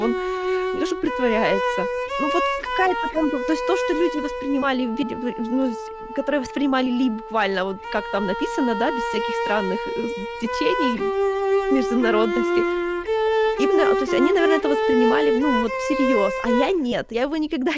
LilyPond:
\new Staff \with { instrumentName = "violin" } { \time 4/4 \tempo 4 = 115 fis'2 b'2 | cis''4 b'8 ais'8 b'2~ | b'4 a'2.~ | a'2. ais'4~ |
ais'1 | b'4 g'2 f'4~ | f'4 a'4 g'4 f'8 g'8 | a'4. b'8 c''4. b'8 | }